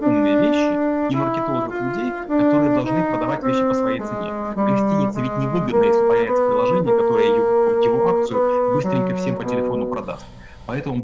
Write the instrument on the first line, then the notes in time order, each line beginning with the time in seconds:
bassoon
0.00 D4
1.13 E4
1.69 F4
2.28 D4
2.83 D#4
3.41 C4
3.98 G#3
4.55 G3
5.14 G#3
5.70 A#3
6.25 B3
6.85 A#3
8.31 B3
8.82 F#3
9.41 B2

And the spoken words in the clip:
умные вещи, и маркетологов людей, которые должны продавать вещи по своей цене. Гостинице ведь невыгодно, если появится приложение, которое его, его акцию быстренько всем по телефону продаст. Поэтому